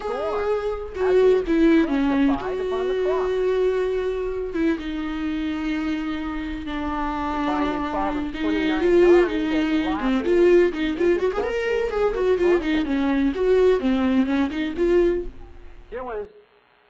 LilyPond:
\new Staff \with { instrumentName = "viola" } { \time 4/4 \tempo 4 = 126 gis'2 fis'4 e'4 | cis'4 fis'2.~ | fis'4. e'8 dis'2~ | dis'2 d'2~ |
d'4. dis'4 f'4 dis'8~ | dis'4 c'8 f'4 dis'8 f'8 fis'16 gis'16 | ais'4 gis'8 fis'8 f'8 dis'8 cis'4 | fis'4 c'4 cis'8 dis'8 f'4 | }